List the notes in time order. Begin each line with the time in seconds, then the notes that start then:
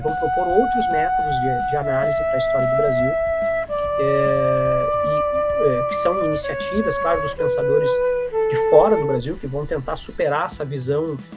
0.00 F#5
1.81 E5
3.68 D5
6.42 C#5
7.37 B4
8.31 A4